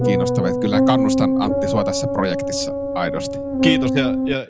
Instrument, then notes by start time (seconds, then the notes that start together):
tuba
0.00 B3
0.72 C4
1.47 C#4
3.59 C4